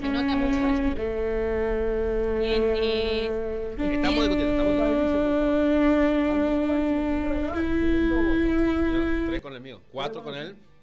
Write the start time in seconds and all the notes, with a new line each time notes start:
0.00 C#4
0.97 A3
3.78 D4
7.53 E4